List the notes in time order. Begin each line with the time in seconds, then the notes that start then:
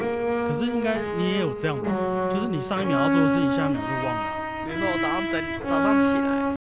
0.00 A#3
0.94 G#3
1.87 F#3
2.83 C#4
3.75 D#4
4.68 E4
5.62 C#4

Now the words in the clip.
可是应该你也有这样吧？就是你上一秒要做的事情，下一秒就忘了啊。比如说我早上整早上起来，